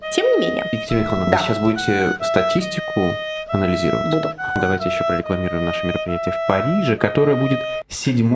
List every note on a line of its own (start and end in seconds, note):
0.01 0.88 D#5
0.88 1.75 E5
1.75 2.18 F#5
2.19 2.59 E5
2.59 3.46 D#5
3.47 4.34 E5
4.37 4.79 F#5
4.79 5.22 E5
5.22 6.07 D#5
6.07 6.94 E5
6.97 7.82 D#5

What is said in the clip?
Тем не менее. Екатерина Михайловна, да. вы сейчас будете статистику анализировать. Буду. Давайте еще прорекламируем наше мероприятие в Париже, которое будет 7